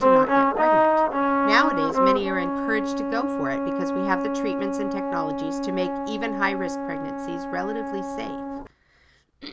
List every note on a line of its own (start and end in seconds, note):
0.01 0.27 C4
0.27 0.55 C#4
0.57 1.11 D#4
1.11 1.93 C#4
1.93 2.19 C4
2.19 8.66 C#4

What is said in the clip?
to not get pregnant. Nowadays, many are encouraged to go for it because we have the treatments and technologies to make even high risk pregnancies relatively safe.